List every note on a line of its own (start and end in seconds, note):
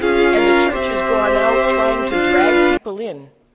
0.00 0.71 C#4
0.00 0.70 F4
0.00 0.35 G#4
0.00 0.71 F5
0.35 0.70 A#4
0.70 2.11 C4
0.70 2.10 G4
0.70 2.41 C5
0.70 2.10 E5
2.10 2.77 D4
2.10 2.77 F4
2.10 2.77 F5
2.41 2.76 B4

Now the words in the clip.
and the church has gone out trying to drag people in,